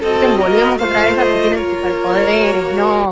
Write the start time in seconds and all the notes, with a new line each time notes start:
0.00 C4 F#4 A4 D#5
0.40 A#3 A#4
0.75 A3 C5 F5
0.82 F4
1.18 D#5
1.53 A#3 A#4 C#5
2.29 F#4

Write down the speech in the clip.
Entonces volvemos otra vez a si tienen superpoderes, ¿no?